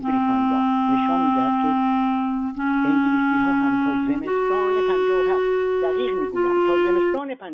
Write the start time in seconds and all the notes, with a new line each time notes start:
0.00 C4
2.54 C#4
4.23 F#4
6.32 F4